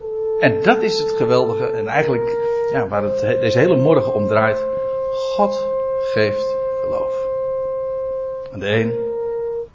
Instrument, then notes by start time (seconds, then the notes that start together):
horn
0.00 A4
1.93 A#4
2.91 C5
8.71 A#4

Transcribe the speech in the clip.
en dat is het geweldige en eigenlijk ja, waar het deze hele morgen om draait. God geeft geloof. Aan de een,